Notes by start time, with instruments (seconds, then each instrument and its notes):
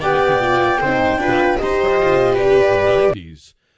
0.00 double bass B3, horn G4, viola D5, flute G5
0.39 horn F4
0.80 double bass C4, horn D#4, viola C5
1.17 double bass D4, horn F4, viola B4
1.57 double bass D#4, horn G4, viola C5, flute D#5
1.99 double bass F4
2.33 double bass G4, viola B4, flute D5